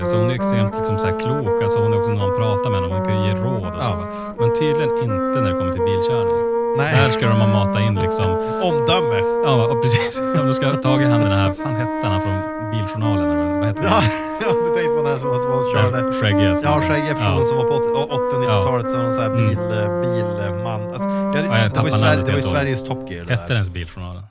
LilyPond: \new Staff \with { instrumentName = "bassoon" } { \time 4/4 \tempo 4 = 83 f8 g8 a4 ais4 b4 | fis4 gis4 ais4 c'4 | ais4. a8 g4 a4 | ais2 c'4 d'4 |
dis'2 d'4 dis'4 | ais4 b4 c'8 d'8 dis'4 | ais4 b4 c'4 f4~ | f4 g4 c2 | }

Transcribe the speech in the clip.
Så hon är extremt liksom, så här, klok, alltså, hon är också när man pratar med henne, hon kan ju ge råd och Ja. så. Va? Men tydligen inte när det kommer till bilkörning. Nej. Där ska de ha matat in liksom, Omdöme! ja och precis, de ska ha tagit han den här, fan hette han från Biljournalen, eller vad heter Ja, det? ja, du tänkte på den här som, som körde... Skäggiga. Ja, skäggiga personen ja. som var på 80 80 och 90-talet som någon sån här bil, eh, bilman. Alltså, hade, Ja, det var ju, Sverige, det var ju. Sveriges Top Gear. Hette den ens Biljournalen?